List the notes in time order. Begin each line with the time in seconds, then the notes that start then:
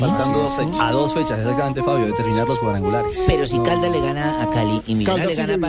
0.00 C#4
0.68 D#4
1.40 C#4
1.75 F4
2.07 A#4
2.78 G#4
3.12 F#4
3.45 F4
4.16 D#4